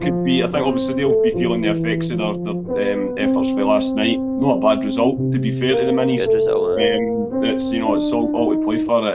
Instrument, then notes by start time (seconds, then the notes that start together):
tuba
0.00 F3
0.53 C4
1.05 A3
1.34 F3
1.59 E3
2.11 F3
2.67 B3
3.19 C4
5.16 C3
5.69 A#3
6.23 A3
6.77 A#3
7.30 C4
7.85 D4
8.33 D#4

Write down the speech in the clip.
could be. I think obviously they'll be feeling the effects of their, their um, efforts for last night. Not a bad result, to be fair to the minis. Good result. Um, it's you know it's all, all to play for